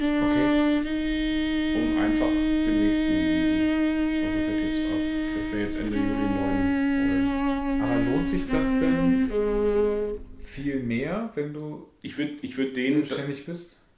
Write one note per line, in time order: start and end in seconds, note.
0.00 0.84 D4
0.84 5.91 D#4
5.92 8.46 C#4
8.48 9.30 C4
9.30 10.14 G#3